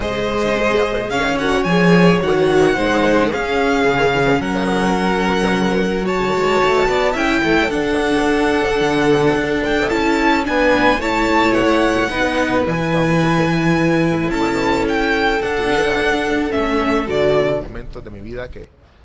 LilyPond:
<<
  \new Staff \with { instrumentName = "violin" } { \time 4/4 \tempo 4 = 109 dis''2 f''8 fis''8 gis''4 | fis''2 f''2 | fis''2. a''4~ | a''4 g''4 fis''2~ |
fis''4. g''8 a''4 gis''4 | a''4 fis''2 gis''4~ | gis''2 a''4 g''4 | fis''2 e''4 d''4 | }
  \new Staff \with { instrumentName = "violin" } { \time 4/4 c''2 cis''2~ | cis''4 c''4 gis'2 | ais'2. cis''4~ | cis''8 d''8 e''8 a'2~ a'8~ |
a'2. b'4 | cis''2 b'2~ | b'2 a'2~ | a'1 | }
  \new Staff \with { instrumentName = "viola" } { \time 4/4 gis'2~ gis'8 fis'8 gis'4 | fis'4 dis'4 cis'2~ | cis'2. fis'4~ | fis'4 e'4 d'2~ |
d'2 e'4 d'4 | e'2 dis'4 e'4~ | e'1 | d'2 cis'4 fis'4 | }
  \new Staff \with { instrumentName = "cello" } { \time 4/4 gis2 cis'4 f4 | dis4 gis4 cis'4 cis4 | fis2.~ fis8 gis8 | a8 b8 cis'8 a8 d'2 |
d4 d'4 cis'4 b4 | a2 b4 e4~ | e2 cis'2 | d'2 a4 d4 | }
>>